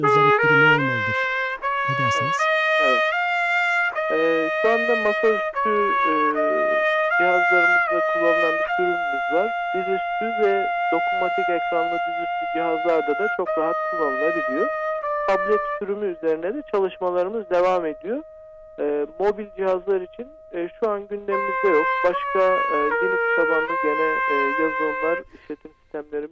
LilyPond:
\new Staff \with { instrumentName = "trumpet" } { \time 4/4 \tempo 4 = 76 gis'8 ais'8 c''4 cis''4 dis''4 | f''4 dis''2 cis''4 | dis''4 f''4 dis''4 f''4~ | f''1~ |
f''4 dis''2 d''4 | dis''1~ | dis''2. c''4 | cis''4 ais'4 c''2 | }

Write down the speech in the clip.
özellikleri ne olmalıdır? Ne dersiniz? Evet. evet. E, şu anda masaüstü e, cihazlarımızda kullanılan bir sürümümüz var. Dizüstü ve dokunmatik ekranlı dizüstü cihazlarda da çok rahat kullanılabiliyor. Tablet sürümü üzerine de çalışmalarımız devam ediyor. E, mobil cihazlar için e, şu an gündemimizde yok. Başka e, Linux tabanlı gene e, yazılımlar, işletim sistemleri